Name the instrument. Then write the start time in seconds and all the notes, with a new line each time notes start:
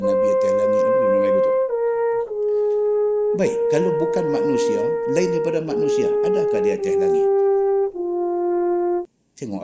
horn
0.00 C5
1.69 A#4
2.26 G#4
3.43 A#4
5.67 G#4
6.77 G4
7.93 F4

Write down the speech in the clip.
Nabi atas langit. Apa gimana mereka tu? Baik, kalau bukan manusia, lain daripada manusia, adakah di atas langit? Tengok